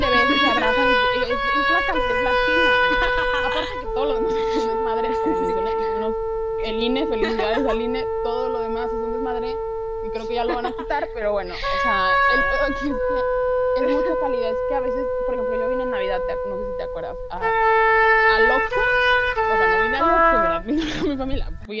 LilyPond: \new Staff \with { instrumentName = "oboe" } { \time 4/4 \tempo 4 = 93 cis''4 b'4 cis''4 b'4~ | b'2 a'2~ | a'1~ | a'1~ |
a'2 cis''2 | b'1~ | b'2. a'4~ | a'4 b'4 a'4 e'4 | }